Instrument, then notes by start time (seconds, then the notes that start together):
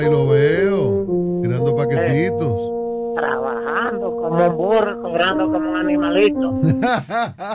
tuba
0.01 A#3
0.27 A3
0.55 G3
1.07 F3
1.57 A#3
5.31 D#4
5.84 D4
6.35 C4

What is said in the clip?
ahí lo veo. Tirando paquetitos. Trabajando como un burro, cobrando como un animalito.